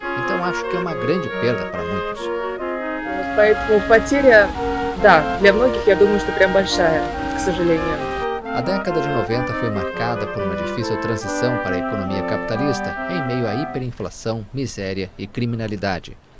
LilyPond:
<<
  \new Staff \with { instrumentName = "flute" } { \time 4/4 \tempo 4 = 139 cis''2. dis''4~ | dis''4 cis''4 dis''4 f''4~ | f''8 dis''4 gis''4 fis''4 f''8~ | f''8 d''4 g''2 f''8~ |
f''8 g''4 gis''4 g''4 f''8 | dis''8 f''4 g''8 dis''4 d''4~ | d''4 c''4 d''4 e''4 | d''2 e''2 | }
  \new Staff \with { instrumentName = "oboe" } { \time 4/4 gis'4 ais'8 c''8 cis''2 | c''4 ais'4 gis'2~ | gis'2~ gis'8 ais'4 c''8~ | c''8 ais'2.~ ais'8~ |
ais'4. c''8 d''8 dis''4 f''8 | ais'8 c''4 d''4 c''4 b'16 c''16 | b'4 a'4 g'2 | a'4 g'2. | }
  \new Staff \with { instrumentName = "clarinet" } { \time 4/4 f'4. fis'8 gis'4 ais'4 | gis'4 f'8 fis'8 f'8 dis'4 cis'8~ | cis'4. dis'4 cis'4 c'8~ | c'8 f'4 dis'2 f'8~ |
f'8 dis'4. f'8 g'4 c'8~ | c'8 f'4 d'8 dis'8 g'8 gis'4 | g'8 f'8 e'4 d'4 c'4~ | c'4 b4 c'4 b4 | }
  \new Staff \with { instrumentName = "bassoon" } { \time 4/4 cis'8 c'8 ais4 f4 fis4 | gis4 ais4 c'4 cis'4~ | cis'4. c'4 ais4 a8~ | a8 ais4 dis4 dis'4 d'8~ |
d'8 cis'4 c'4. ais8 a8 | g8 a4 b8 c'4 f4 | g4 a4 b4 c'4 | f4 g4 c2 | }
>>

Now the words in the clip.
Então, acho que é uma grande perda para muitos. Вот поэтому потеря, да, для многих, я думаю, что прям большая, к сожалению. A década de 90 foi marcada por uma difícil transição para a economia capitalista, em meio à hiperinflação, miséria e criminalidade.